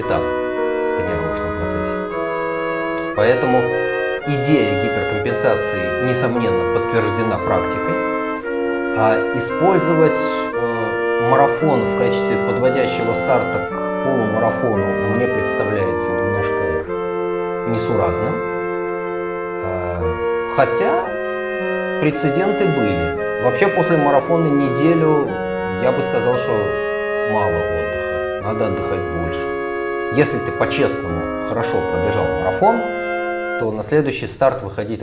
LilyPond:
<<
  \new Staff \with { instrumentName = "trumpet" } { \time 4/4 \tempo 4 = 57 b'2 cis''4 dis''4 | f''4 dis''4 cis''4 c''4 | ais'4 c''4 d''4 e''4 | f''4 d''4 dis''4 d''4 |
c''2. cis''4 | dis''4 f''4 dis''4 cis''4 | fis''4 dis''2 cis''4~ | cis''2 fis''4 f''4 | }
  \new Staff \with { instrumentName = "clarinet" } { \time 4/4 fis'4 gis'2 ais'8 c''8 | cis''4 c''4 ais'4 a'4 | ais'4. a'8 ais'2 | a'2 g'4 f'8 g'8 |
a'2. ais'4 | c''4 cis''4 c''4 gis'4 | cis''2 c''4 gis'4~ | gis'2 cis''4 c''4 | }
  \new Staff \with { instrumentName = "horn" } { \time 4/4 dis'2 e'4 fis'4 | gis'4. fis'8 f'4 dis'4 | f'4 dis'4 f'4 g'4 | c'4 d'8 c'8 ais8 c'8 d'8 dis'8 |
f'1 | fis'4 gis'4. fis'8 f'4 | ais'4 gis'4. fis'8 f'4~ | f'4. dis'8 cis'4 f'4 | }
  \new Staff \with { instrumentName = "bassoon" } { \time 4/4 b8 ais8 gis8 fis8 e4 dis4 | cis4 gis4 ais4 c'4 | cis'4 c'4 ais4 g4 | f4 fis4 g8 a8 ais4 |
f2. ais4 | gis8 fis8 cis'4 gis4 cis4 | fis4 gis2 cis4~ | cis4 cis'8 c'8 ais4 gis4 | }
>>